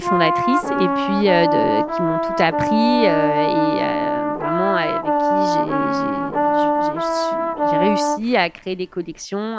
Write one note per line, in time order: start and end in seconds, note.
0.00 0.63 F4
0.65 1.24 C#4
1.24 1.87 D4
1.87 2.50 E4
2.50 4.39 D4
4.40 5.04 E4
5.04 5.67 D4
5.69 6.32 C#4
6.34 6.95 D4
6.95 7.56 E4
7.56 8.20 D4